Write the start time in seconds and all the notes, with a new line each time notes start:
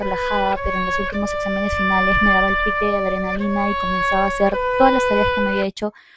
0.00 B4
0.56 C#5
1.13 D5
3.39 C#5
4.52 B4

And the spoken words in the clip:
relajada, pero en los últimos exámenes finales me daba el pic de adrenalina y comenzaba a hacer todas las tareas que no había hecho